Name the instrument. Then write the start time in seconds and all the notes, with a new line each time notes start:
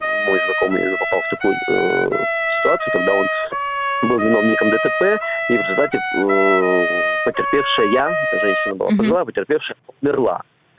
trumpet
0.00 D#5
0.70 E5
1.40 F#5
2.11 E5
2.79 D#5
3.50 C#5
4.17 D#5
5.20 E5
5.91 F#5
6.28 E5
6.62 D#5
7.34 C#5
8.05 D#5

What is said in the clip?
мой знакомый попал в такую ситуацию, когда он был виновником ДТП, и в результате э, потерпевшая, эта женщина была пожилая, потерпевшая умерла.